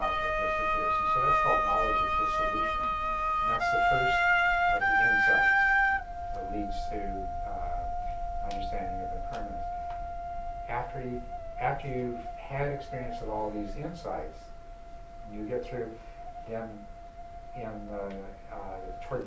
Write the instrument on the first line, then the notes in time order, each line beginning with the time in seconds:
flute
0.01 D#5
3.59 F5
4.80 G5
6.00 F5